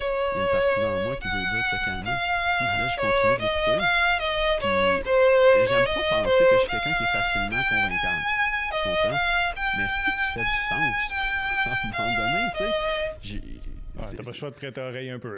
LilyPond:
\new Staff \with { instrumentName = "violin" } { \time 4/4 \tempo 4 = 146 cis''2. fis''4~ | fis''4 f''2~ f''16 cis''8.~ | cis''16 dis''4 f''4 dis''4 cis''8.~ | cis''16 c''4. cis''8 dis''4 c''8.~ |
c''16 f''2 g''4 gis''8.~ | gis''4~ gis''16 dis''4 f''4 g''8.~ | g''4~ g''16 gis''4.~ gis''16 g''4~ | g''4 f''4. dis''4. | }